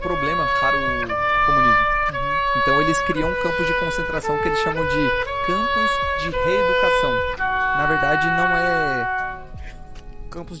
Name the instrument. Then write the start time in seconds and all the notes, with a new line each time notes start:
oboe
0.00 C#5
1.08 D5
2.12 C#5
3.15 B4
4.23 A4
4.75 B4
5.25 C#5
6.32 B4
7.37 F#4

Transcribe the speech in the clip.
problema para o comunismo. Uhum. Então eles criam um campo de concentração que eles chamam de campos de reeducação. Na verdade, não é Campos